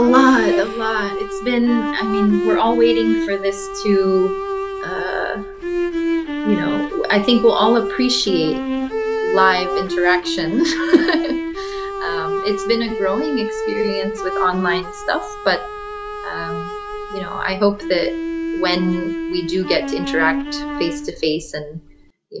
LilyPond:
\new Staff \with { instrumentName = "viola" } { \time 4/4 \tempo 4 = 91 e'8 f'8 g'4. d'8 g'8 f'8 | e'4 g'2.~ | g'8 f'8 e'8 d'4 g'4.~ | g'8 c'4 a'4 g'8 f'8 e'8~ |
e'4. g'2 a'8~ | a'4. g'8 fis'8 gis'4.~ | gis'2. e'4~ | e'4.~ e'16 d'16 cis'4 d'4 | }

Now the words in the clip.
lot a lot it's been i mean we're all waiting for this to uh, you know, I think we'll all appreciate live interaction. um, it's been a growing experience with online stuff, but um, you know, I hope that when we do get to interact face to face and you